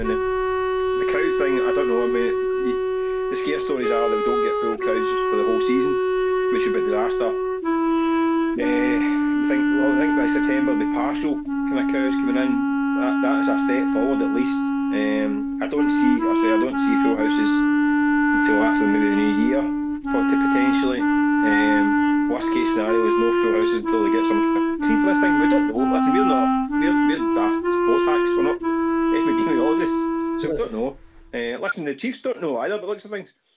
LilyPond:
\new Staff \with { instrumentName = "clarinet" } { \time 4/4 \tempo 4 = 63 fis'1 | gis'4 fis'2. | e'4 d'2. | cis'1~ |
cis'8 d'8 e'8 cis'8 d'2~ | d'4 cis'4 d'4. e'8 | f'4 e'4 d'4 c'4 | d'8 e'8 f'4 e'2 | }